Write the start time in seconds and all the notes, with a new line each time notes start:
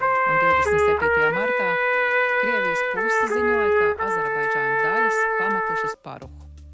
0.00 C5
0.65 G#4
1.00 A#4
1.32 B4
2.96 A4
3.30 G#4
3.98 A4